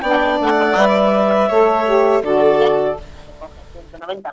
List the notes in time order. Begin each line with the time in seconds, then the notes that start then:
0.00 B3 D4 D5 G5
0.40 A3 F#5
0.75 G3 B4 E5
1.48 A3 A4 C#5
1.85 G4
2.22 D3 F#4 A4 D5